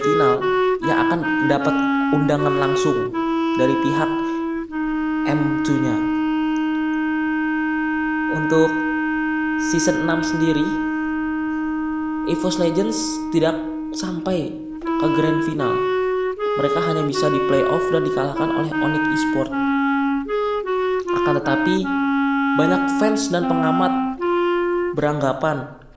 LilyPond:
\new Staff \with { instrumentName = "clarinet" } { \time 4/4 \tempo 4 = 77 gis'8 fis'8 e'8 dis'8 cis'4 fis'4 | e'2 dis'2~ | dis'1~ | dis'1~ |
dis'2. e'4 | fis'4 gis'4 fis'4. e'8 | dis'4 cis'4 gis'8 fis'8 f'8 dis'8 | cis'2 c'4 f'4 | }